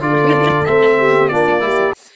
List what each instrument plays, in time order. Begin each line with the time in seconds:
0.00 tuba D3, trombone F4, horn A4, trumpet D5
0.66 tuba A3, trombone C4, trumpet E5
0.98 horn G4
1.28 tuba A#3, trombone D4, horn F4, trumpet D5
1.60 trombone E4, horn G4